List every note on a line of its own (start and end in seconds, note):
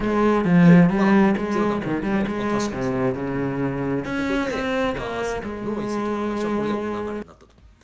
0.00 0.44 G#3
0.44 0.89 F3
0.89 1.34 G3
1.37 1.82 G#3
1.84 2.02 D#3
2.02 2.25 G3
2.27 2.72 G#3
2.73 3.15 C3
3.15 4.04 C#3
4.04 4.49 C#4
4.50 4.95 C4
4.97 5.42 A#3
5.43 7.22 G#3